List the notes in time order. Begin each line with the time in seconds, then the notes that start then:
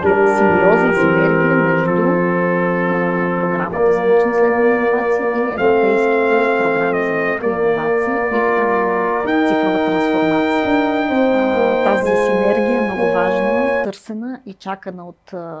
0.00 G3 D4 G4 A#4
0.48 F3
0.92 E3 C4
1.85 F3 F4 A4
3.71 A#3 D5
5.55 A3 C4 F5
6.92 D#5
7.39 A#3 D5
8.30 F4 A#4
9.24 D#4 G5
10.64 D4
11.09 C4 C5
11.53 A#3
12.01 G#3 F4 G#5
12.95 A#3 C#5